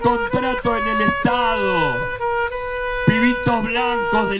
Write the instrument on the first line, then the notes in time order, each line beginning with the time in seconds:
oboe
0.00 A#4
0.30 B4
0.63 C#5
1.26 B4
2.19 A#4
2.50 B4
3.73 A#4